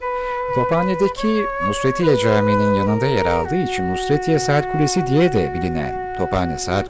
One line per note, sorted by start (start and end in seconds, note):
0.01 1.15 B4
1.16 2.02 C#5
2.02 2.87 B4
2.87 3.44 A#4
3.44 6.87 F#4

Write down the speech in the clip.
Tophane'deki Nusretiye Camii'nin yanında yer aldığı için Nusretiye Saat Kulesi diye de bilinen Tophane Saat